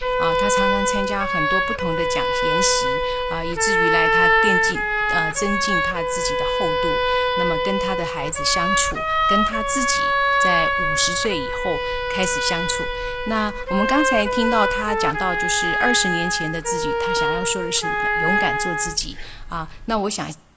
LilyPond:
\new Staff \with { instrumentName = "oboe" } { \time 4/4 \tempo 4 = 101 b'2 cis''4 b'4~ | b'2 a'2 | gis'4 cis''4 b'2~ | b'2 cis''4 dis''4 |
cis''2. b'4~ | b'2. c''4 | b'4 a'8 gis'2~ gis'8 | ais'2 gis'2 | }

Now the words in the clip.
啊、他常常参加很多不同的讲研习啊、以至于来他电竞。呃，增进他自己的厚度，那么跟他的孩子相处，跟他自己在五十岁以后开始相处。那我们刚才听到他讲到，就是二十年前的自己，他想要说的是勇敢做自己啊。那我想